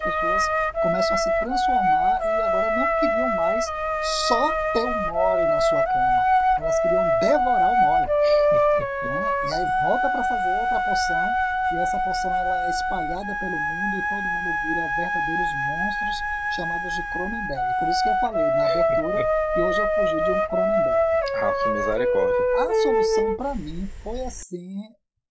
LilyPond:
\new Staff \with { instrumentName = "flute" } { \time 4/4 \tempo 4 = 82 dis''4 e''4 fis''4 e''4~ | e''4 dis''2 e''4 | fis''4 e''4 fis''4 d''4 | cis''4 fis''2.~ |
fis''2 gis''2~ | gis''1 | fis''4 e''4 dis''2 | e''4 cis''4 b'4 a'4 | }